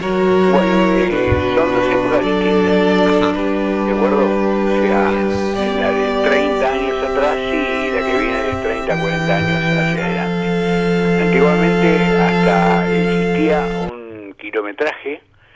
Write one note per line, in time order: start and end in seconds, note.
0.00 1.09 F#3
0.00 0.56 F#4
0.00 1.12 A#4
0.00 1.09 C#5
0.59 1.09 E4
1.09 2.20 B2
1.09 5.54 D4
1.09 2.22 F#4
1.09 2.20 B4
2.21 3.34 F#3
2.21 3.34 A4
2.21 3.32 D5
3.33 6.67 G3
3.33 10.00 G4
3.33 5.55 B4
5.55 6.67 B3
5.55 6.66 D5
6.67 8.89 C4
6.67 13.89 C4
6.67 8.89 E5
8.89 9.99 E3
8.89 9.97 G5
9.97 13.88 F3
9.97 13.89 A4
9.97 13.86 F5